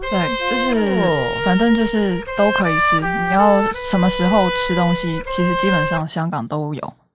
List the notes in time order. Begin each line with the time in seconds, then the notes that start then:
0.02 C5
0.75 A#4
2.27 C5
2.64 D5
3.01 G4
3.38 A4
3.73 B4
5.25 C5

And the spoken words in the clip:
对，就是、哦反正就是都可以吃。你要什么时候吃东西，其实基本上香港都有。